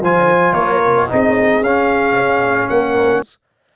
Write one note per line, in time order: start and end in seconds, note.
0.00 0.53 F3
0.00 1.08 F4
0.00 0.54 C5
0.00 0.53 G#5
0.53 1.06 A#3
0.53 1.07 A#4
0.53 1.07 C#5
1.08 1.61 C4
1.08 1.62 D#4
1.08 2.71 G#4
1.08 1.63 D#5
1.61 2.68 C#4
1.61 3.22 C#4
1.61 2.68 F5
2.68 3.22 A#3
2.68 3.22 A#4
2.68 3.22 F#5